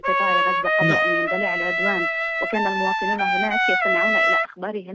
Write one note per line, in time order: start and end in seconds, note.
0.03 0.63 C#5
0.63 1.26 D#5
1.26 2.53 E5
2.53 3.17 A5
3.18 3.50 G5
3.50 3.81 F#5
3.81 4.44 E5